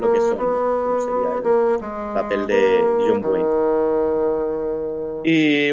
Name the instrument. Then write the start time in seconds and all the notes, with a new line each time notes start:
bassoon
0.00 A#3
0.37 B3
1.43 A#3
1.80 G#3
2.49 A#3
3.21 D#3